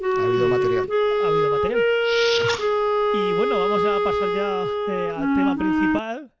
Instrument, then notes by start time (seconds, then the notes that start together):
clarinet
0.00 F#4
0.87 G#4
1.71 A#4
2.58 G#4
5.15 C#4
5.56 D#4